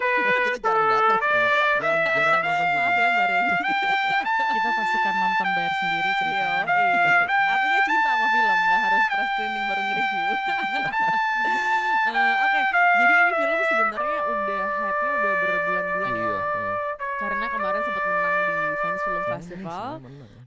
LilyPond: \new Staff \with { instrumentName = "trumpet" } { \time 4/4 \tempo 4 = 99 b'4 a'4 d''4 e''4 | f''2 g''4 a''4~ | a''4 g''2 f''4 | g''4 a''2 g''4~ |
g''2 a''2 | g''4 f''4 e''4 d''4~ | d''1 | cis''4 d''2. | }